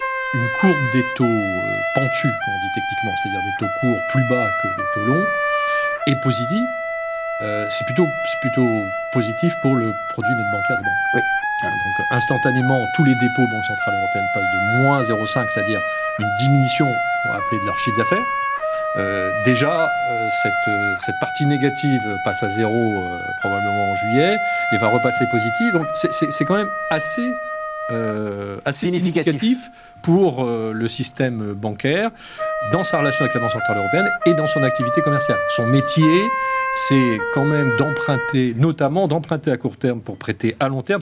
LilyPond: \new Staff \with { instrumentName = "trumpet" } { \time 4/4 \tempo 4 = 50 c''4 e''4 g''4 e''4 | d''4 e''2.~ | e''8 f''8 g''8 gis''4 fis''4 f''8~ | f''8 dis''4 f''4 cis''4 dis''8~ |
dis''8 f''4 fis''2 f''8~ | f''4. dis''2 f''8~ | f''2. dis''4 | f''8 dis''8 d''4 c''4 ais'4 | }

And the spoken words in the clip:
une courbe des taux euh, pentus, comme on dit techniquement, c'est-à-dire des taux courts plus bas que les taux longs, est positive. Euh, c'est plutôt, plutôt positif pour le produit net bancaire des banques. Oui. Hein, donc instantanément, tous les dépôts Banque Centrale Européenne passent de moins 0,5, c'est-à-dire une diminution, on va appeler de leur chiffre d'affaires. Euh, déjà, cette, cette, partie négative passe à zéro probablement en juillet et va repasser positive. Donc c'est quand même assez, assez significatif pour euh, le système bancaire dans sa relation avec la Banque Centrale Européenne et dans son activité commerciale. Son métier, c'est quand même d'emprunter, notamment d'emprunter à court terme pour prêter à long terme.